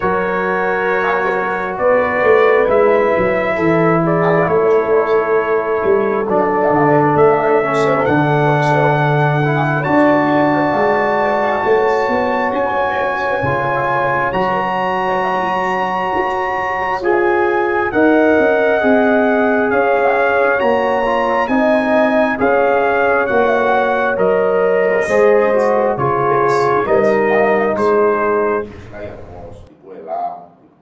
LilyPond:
<<
  \new Staff \with { instrumentName = "trumpet" } { \time 4/4 \tempo 4 = 67 cis''2 d''4 e''4~ | e''8 d''8 cis''2 d''4 | e''4 fis''2 a''4~ | a''2 gis''2 |
ais''2. gis''4 | fis''2 f''4 ais''4 | gis''4 f''4 fis''4 dis''4~ | dis''4 cis''4 dis''4 c''4 | }
  \new Staff \with { instrumentName = "horn" } { \time 4/4 ais'2 b'2 | a'8 gis'8 a'2.~ | a'2. d''4~ | d''4 cis''2.~ |
cis''1 | dis''2 cis''2 | dis''4 cis''2. | c''4 gis'4 ais'4 gis'4 | }
  \new Staff \with { instrumentName = "trombone" } { \time 4/4 fis'2. e'4~ | e'2. d'4~ | d'8 cis'8 d'4. e'8 fis'4~ | fis'2. f'4 |
fis'2. gis'4 | ais'4 gis'2 fis'8 f'8 | dis'4 gis'4 fis'4 ais'4 | gis'8 fis'8 f'4 dis'2 | }
  \new Staff \with { instrumentName = "tuba" } { \time 4/4 fis2 b8 a8 gis8 fis8 | e4 a4. g8 fis8 d8 | a4 d2 d'4 | gis4 a8 b8 cis'4 cis4 |
fis2 fis'4 f'4 | dis'8 cis'8 c'4 cis'4 ais4 | c'4 cis'4 ais4 fis4 | gis4 cis4 g4 gis4 | }
>>